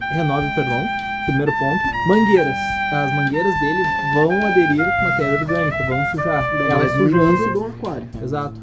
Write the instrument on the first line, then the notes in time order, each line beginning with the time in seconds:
trumpet
0.00 G5
1.46 A5
1.93 A#5
2.36 G5
3.32 A5
4.28 G5
4.77 F5
5.21 E5
5.47 D5
5.71 E5
5.91 F5
6.17 D5
7.12 C5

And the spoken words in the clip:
Renove o perlon. Primeiro ponto. Mangueiras. As mangueiras dele vão aderir matéria orgânica, vão sujar. Ainda Elas mais sujando. um aquário. Exato.